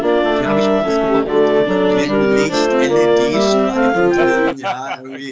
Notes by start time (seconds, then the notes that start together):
0.00 A#3 D4 F4 D5
0.23 A3
0.42 G3 A#4 E5
0.83 A3 C#4 A4
1.07 G4
1.23 D3 A3 F#4 D5
1.65 F#3 D4 A4
2.06 G3 G4 A#4
2.31 D#4
2.48 A3 D4 F4 C5
2.69 C4
2.87 A#3 D5
3.30 G3 G4 E5
3.51 C4
3.73 A3 C5 F5
3.92 F3 F4 A4
4.09 G5
4.16 C4 A#4
4.37 E4